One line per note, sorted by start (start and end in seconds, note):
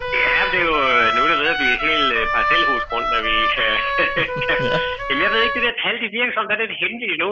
0.00 0.71 B4
0.71 1.43 E5
1.43 1.78 F#5
1.78 2.14 E5
2.14 2.86 D5
2.89 3.22 E5
3.22 3.55 D5
3.55 4.26 C#5
4.27 4.98 B4
4.98 5.69 C#5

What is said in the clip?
Ja, det er jo, nu er det ved at blive et helt uh, parcelhusgrund, at vi kan, kan ja. Jamen, jeg ved ikke, det der tal, det virker som, der er lidt hemmeligt nu